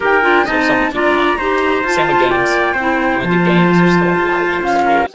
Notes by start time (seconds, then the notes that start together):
0.00 D#4 G4 A#4 G5
0.22 D4 F4
0.45 C4 D#4 D#5 A5
0.91 D4 F4 D5 A#5
1.38 D#4 G4 C5
1.83 F4 A5
2.29 A#3 D5 G5
2.73 C4 C5
2.79 E4
3.23 F3 F4 A5
4.15 F4
4.61 C#4 F5
4.85 A#4